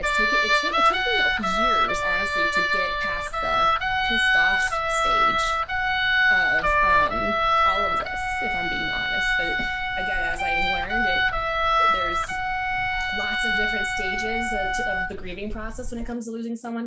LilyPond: \new Staff \with { instrumentName = "oboe" } { \time 4/4 \tempo 4 = 127 d''4. e''8 fis''4 e''4 | d''2. e''4 | fis''2 e''2 | fis''2 d''4 e''4~ |
e''4 fis''2.~ | fis''2 g''4 fis''4 | e''2 fis''2~ | fis''1 | }